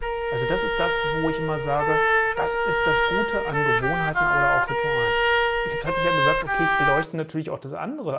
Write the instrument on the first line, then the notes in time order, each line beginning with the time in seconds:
oboe
0.01 A#4
1.78 A4
2.35 A#4
3.52 A4
3.81 G4
4.14 F4
4.67 A#4
5.85 C5
6.46 G4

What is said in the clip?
Also das ist das, wo ich immer sage, das ist das Gute an Gewohnheiten oder auch Ritualen. Jetzt hatte ich ja gesagt, okay, ich beleuchte natürlich auch das andere.